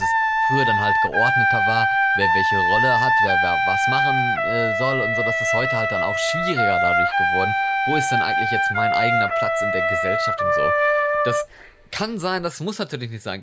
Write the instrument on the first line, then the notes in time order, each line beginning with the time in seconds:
trumpet
0.00 A5
1.12 G5
2.20 A5
3.28 G5
4.36 E5
6.56 F5
7.11 G5
8.74 F5
9.29 E5
10.37 D5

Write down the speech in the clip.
es früher dann halt geordneter war, wer welche Rolle hat, wer wer was machen äh, soll und so, dass es heute halt dann auch schwieriger dadurch geworden. Wo ist denn eigentlich jetzt mein eigener Platz in der Gesellschaft und so? Das kann sein, das muss natürlich nicht sein.